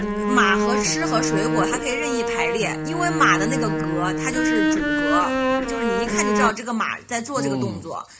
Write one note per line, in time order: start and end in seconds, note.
0.00 0.85 G#3
0.85 1.72 D#3
1.75 2.60 A#3
2.60 4.33 D#3
4.33 4.76 D#4
4.79 5.23 D4
5.23 5.63 C4
5.63 6.06 A#3
6.09 6.51 G#3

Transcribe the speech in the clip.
马和吃和水果它可以任意排列，因为马的那个格它就是主格，就是你一看就知道这个马在做这个动作。